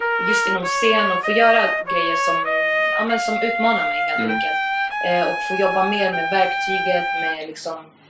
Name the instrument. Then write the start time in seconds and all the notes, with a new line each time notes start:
trumpet
0.00 A#4
0.62 C#5
1.22 D#5
1.86 C#5
2.44 D#5
3.08 F5
4.28 G5
4.90 G#5
6.12 G5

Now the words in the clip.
just inom scen och få göra grejer som, ja, men som utmanar mig helt Mm. enkelt. Eh, och få jobba mer med verktyget, med liksom,